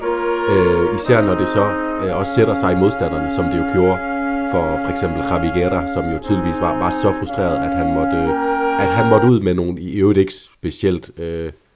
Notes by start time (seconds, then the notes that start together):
0.00 A#3 F4 A#4 C#5
1.01 C4 D#4 G#4 D#5
2.06 C#4 F5
6.20 C4 D#4 G#5
7.25 C#4 F5
8.24 A#3 A#4 G5